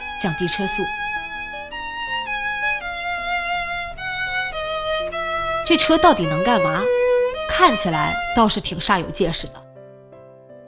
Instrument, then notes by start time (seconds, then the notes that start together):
violin
0.00 G#5
1.70 A#5
2.26 G#5
2.80 F5
3.97 F#5
4.52 D#5
5.11 E5
5.64 D#5
6.22 C#5
6.77 B4
7.34 D#5
7.90 F5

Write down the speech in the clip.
降低车速。这车到底能干嘛？看起来倒是挺煞有介事的。